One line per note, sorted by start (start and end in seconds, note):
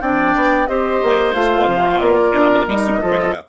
0.00 0.34 C4
0.00 0.67 D4
0.00 0.68 D5
0.00 0.66 G5
0.35 0.67 B3
0.66 1.01 C4
0.66 1.34 G4
0.66 2.00 C5
0.66 1.33 D#5
1.02 1.33 A#3
1.33 1.67 A3
1.33 2.67 F4
1.33 1.99 F5
1.67 2.00 F3
1.99 2.32 A#3
1.99 3.00 A#4
1.99 2.66 D5
2.32 2.65 D4
2.67 3.00 G3
2.67 3.01 D#4
2.67 3.34 D#5
3.00 3.35 F3
3.00 3.35 F4
3.00 3.34 A4